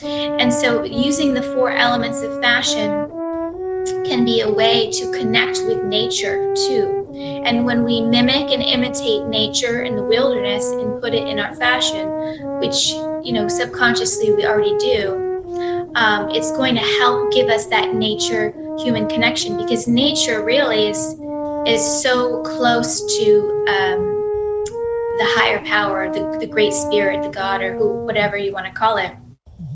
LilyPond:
\new Staff \with { instrumentName = "horn" } { \time 4/4 \tempo 4 = 68 d'4 cis'2 d'8 e'8 | fis'4 g'8 fis'4. g'4 | cis'2. b4~ | b8 cis'8 dis'4 cis'8 dis'8 f'8 fis'8 |
gis'4 fis'8 f'8 dis'4 gis'4 | fis'8 f'8 dis'4 f'8 dis'4. | d'4 dis'4 gis'2 | ais'4 dis'4 d'4 ais4 | }